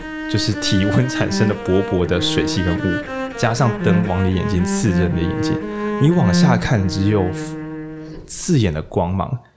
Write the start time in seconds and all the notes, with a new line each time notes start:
0.00 D#4
0.53 D4
1.02 D#4
1.28 G3
1.53 A#3
2.05 D#3
2.56 D#4
2.79 D4
3.06 C4
3.31 A#3
3.57 G#3
3.79 F3
4.06 A#3
4.32 G#3
4.59 G3
4.86 F3
5.10 D#3
5.60 G#3
6.09 F3
6.61 D#3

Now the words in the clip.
就是体温产生的薄薄的水汽跟雾，加上灯往你眼睛刺着你的眼睛，你往下看只有刺眼的光芒